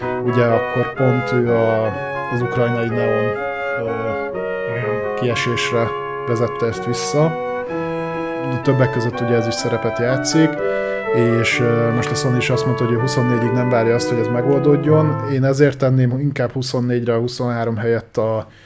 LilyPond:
<<
  \new Staff \with { instrumentName = "trumpet" } { \time 4/4 \tempo 4 = 125 b'8 cis''8 dis''4 f''4 fis''8. gis''16~ | gis''4 fis''4 dis''4 f''4 | fis''8 f''8 dis''2 cis''4~ | cis''2 fis''2 |
gis''2 a''4 g''4~ | g''4 fis''4 e''2 | d''2 cis''4 d''4 | b'2 gis'4 a'4 | }
  \new Staff \with { instrumentName = "horn" } { \time 4/4 fis'4 b'8. dis''16 cis''8 b'8 ais'8. b'16 | cis''8. b'16 ais'4 c''4 cis''4~ | cis''2 c''4 gis'4~ | gis'2 ais'4 b'4~ |
b'2 a'4 d''4 | e''4. d''4. cis''4 | a'1~ | a'8 g'8 fis'4 e'2 | }
  \new Staff \with { instrumentName = "trombone" } { \time 4/4 dis'8 e'8 fis'4 gis'4 cis'8 fis'8~ | fis'8 f'8 fis'4 gis'2 | cis'4 ais'4 gis'8 fis'8 f'4~ | f'2 fis'2 |
e'2. fis'4 | e'4 fis'8 a'8 b'4 a'8 g'8 | fis'2 e'4 d'4~ | d'4 b2 c'4 | }
  \new Staff \with { instrumentName = "tuba" } { \time 4/4 b,4 b8 ais8 gis4 fis4 | cis4 fis4 gis4 cis'4 | ais8 gis8 fis4 gis4 cis4~ | cis2 fis4 b4 |
e4 e'4 cis'4 b4 | cis'4 d'4 g4 a4 | d2 a4 fis4 | g4 dis4 e4 a,4 | }
>>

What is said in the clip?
ugye akkor pont ő a, az ukrajnai neon ö, kiesésre vezette ezt vissza. Többek között ugye ez is szerepet játszik, és most a Sony is azt mondta, hogy ő 24-ig nem várja azt, hogy ez megoldódjon. Én ezért tenném inkább 24-re a 23 helyett a,